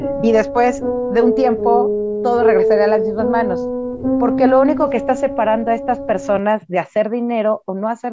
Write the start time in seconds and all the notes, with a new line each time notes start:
0.00 C#4
0.81 B3
1.17 A3
1.57 G#3
2.37 A3
3.18 B3
4.03 C4
4.77 C#4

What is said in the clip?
y después de un tiempo todo regresaría a las mismas manos? Porque lo único que está separando a estas personas de hacer dinero o no hacer